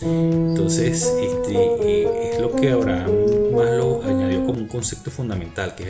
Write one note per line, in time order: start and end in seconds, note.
0.01 1.00 E3
1.00 1.51 B3
1.53 1.77 A#3
1.77 2.03 G#3
2.04 2.52 A#3
2.52 3.02 C4
3.04 3.52 G#3
3.52 4.02 A#3
4.03 4.53 C4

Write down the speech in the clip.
Entonces, este, eh, es lo que Abraham Maslow añadió como un concepto fundamental, que es